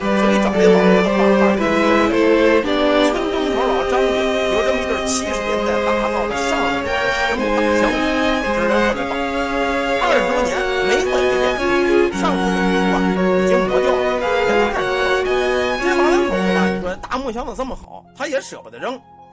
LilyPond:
<<
  \new Staff \with { instrumentName = "violin" } { \time 4/4 \tempo 4 = 114 d''2. e''4 | c''4 d''4 dis''2~ | dis''1 | f''4 g''4 gis''2~ |
gis''8 fis''8 f''2. | fis''4 gis''2 fis''4~ | fis''4 cis''4 dis''4 f''4 | fis''4 gis''2 fis''4 | }
  \new Staff \with { instrumentName = "violin" } { \time 4/4 b'4 a'8 b'8 c''4 b'4 | a'4 g'2.~ | g'2 c''2 | cis''2 c''4 dis''4 |
c''4 cis''2.~ | cis''4 dis''4 cis''8 gis'8 ais'4~ | ais'2 b'2 | cis''4 dis''4 cis''2 | }
  \new Staff \with { instrumentName = "viola" } { \time 4/4 g'4 a'4 g'4 e'4~ | e'4 d'4 c'2~ | c'2 gis'2~ | gis'4 ais'4 dis'2 |
gis'1 | fis'2 f'4 cis'4~ | cis'4 fis'2 gis'4 | fis'2 f'4 ais'4 | }
  \new Staff \with { instrumentName = "cello" } { \time 4/4 g4 fis4 g4 gis4 | a4 b4 c'2~ | c'2 gis2 | cis'4 ais4 gis4 c'4 |
gis4 cis'2 b4 | ais4 b4 cis'4 fis4~ | fis2 b4 ais8 gis8 | ais4 b4 cis'4 fis4 | }
>>